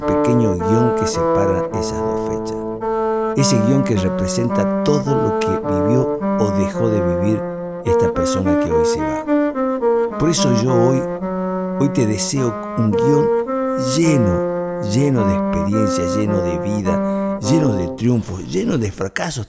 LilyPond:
\new Staff \with { instrumentName = "bassoon" } { \time 4/4 \tempo 4 = 107 d4 a4 e4 a,4~ | a,4 a4 g4 fis4 | g4 a4 d4 g4 | f2 ais8 c'8 d'8 ais8 |
dis'8 d'8 c'8 ais8 gis8 g8 f4 | fis2 gis4 ais4 | c'4 f2 g4 | c'4 f4 g4 c4 | }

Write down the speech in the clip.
pequeño guion que separa esas dos fechas. Ese guion que representa todo lo que vivió o dejó de vivir esta persona que hoy se va. Por eso yo hoy, hoy te deseo un guion lleno, lleno de experiencia, lleno de vida, lleno de triunfos, lleno de fracasos